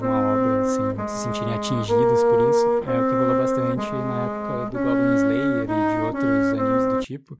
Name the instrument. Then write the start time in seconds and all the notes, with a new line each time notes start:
bassoon
0.00 C4
0.97 G#3
1.87 A#3
2.86 C4
3.76 G#3
4.72 C#4
5.67 D#4
6.12 C#4
6.56 C4